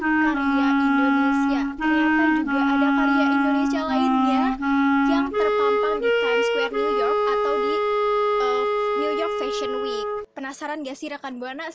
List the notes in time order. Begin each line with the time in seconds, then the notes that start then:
0.00 D#4
0.32 C#4
1.78 D#4
2.44 C#4
3.86 C4
4.58 C#4
5.30 G#4
6.00 A#4
6.71 G#4